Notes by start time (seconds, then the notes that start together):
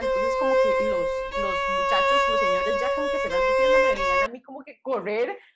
0.00 C5
1.31 C#5
3.29 C5
3.96 C#5